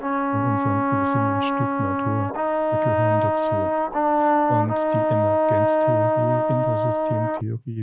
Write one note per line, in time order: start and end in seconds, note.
0.00 2.34 C#4
2.35 3.91 D#4
3.93 4.68 D4
4.68 7.41 D#4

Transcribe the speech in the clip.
Von unseren, wir sind ein Stück Natur. Wir gehören dazu. Und die Emergenztheorie in der Systemtheorie